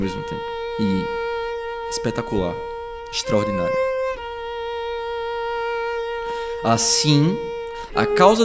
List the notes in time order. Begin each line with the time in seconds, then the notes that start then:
0.01 A#4
3.24 C5
4.16 A#4
7.93 G#4